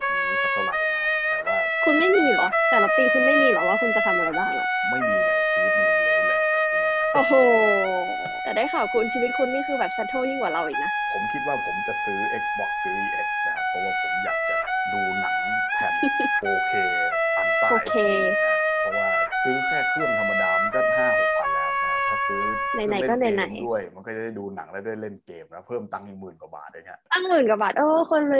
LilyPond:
\new Staff \with { instrumentName = "trumpet" } { \time 4/4 \tempo 4 = 84 cis''4 dis''4 e''4 fis''8 e''8 | dis''4 e''4 fis''4 dis''4~ | dis''2 e''4 fis''4~ | fis''2. gis''4~ |
gis''2. fis''4 | e''8 fis''4. gis''4 fis''4 | e''4 dis''4. e''8 fis''4 | e''4 dis''4 cis''2 | }